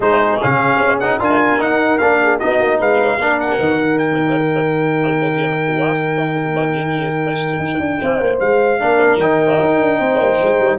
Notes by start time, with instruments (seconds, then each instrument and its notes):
0.00 tuba G#3, trombone D#4, horn G#4, trumpet C5
0.41 tuba C#3, trombone C#4, trumpet F5
0.79 tuba C#4
0.99 trombone D#4, trumpet F#5
1.19 tuba D4, trombone F4, horn A#4, trumpet G#5
1.58 tuba D#4, trombone D#4, trumpet F#5
1.98 tuba A#3, trombone D4, trumpet F5
2.22 horn G#4
2.39 tuba B3, trombone D#4, horn F#4, trumpet D#5
2.60 tuba A#3
2.78 tuba G#3, horn B4, trumpet F5
3.18 tuba A#3, trombone D4, horn A#4
3.40 trumpet F#5
3.59 tuba D#3, trombone D#4
3.98 trumpet G5
7.59 tuba D#4
7.79 tuba D4
8.01 tuba C4, horn C5
8.20 tuba A#3
8.39 tuba G#3, trumpet F5
8.79 tuba A#3, trombone D4, horn A#4
9.17 tuba D#3, trombone D#4, trumpet G5
9.60 tuba D#4
9.80 tuba D4
9.99 tuba C4, horn C5
10.18 tuba A#3
10.42 tuba G#3
10.59 tuba G3